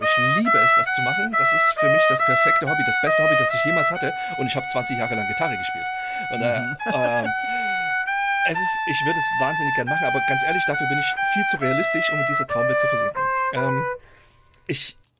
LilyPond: \new Staff \with { instrumentName = "trumpet" } { \time 4/4 \tempo 4 = 137 dis''4 e''4 fis''4 e''4 | dis''4 e''4 fis''4 dis''4 | e''4 fis''2.~ | fis''2.~ fis''8 gis''8~ |
gis''8 fis''2 g''4 a''8~ | a''2~ a''8 g''4.~ | g''8 fis''4 g''4 e''4.~ | e''8 d''4. c''4 b'4 | }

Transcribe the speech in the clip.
Ich liebe es, das zu machen. Das ist für mich das perfekte Hobby, das beste Hobby, das ich jemals hatte. Und ich habe 20 Jahre lang Gitarre gespielt. Und äh, ähm, es ist, ich würde es wahnsinnig gern machen, aber ganz ehrlich, dafür bin ich viel zu realistisch, um in dieser Traumwelt zu versinken. Ähm, ich,